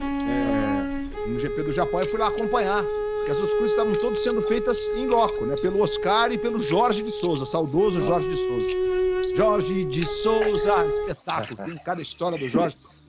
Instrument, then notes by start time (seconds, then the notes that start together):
viola
0.00 C#4
1.13 G#4
7.78 F#4
10.01 G#4